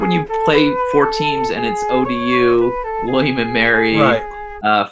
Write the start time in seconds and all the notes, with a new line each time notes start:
0.00 G#4
0.28 A4
0.52 B4
1.01 A4
1.54 G#4
2.04 C#5
2.60 B4
2.83 A4
3.07 G#4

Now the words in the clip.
when you play four teams and it's ODU, William and Mary, Right. Uh,